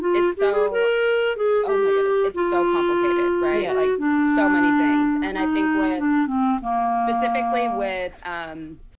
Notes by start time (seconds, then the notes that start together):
0.00 F4
0.37 G4
0.52 G#4
0.71 A#4
1.36 G#4
1.65 G4
2.34 F4
3.65 F#4
3.98 D4
5.33 D#4
5.97 D4
6.26 C4
6.61 A#3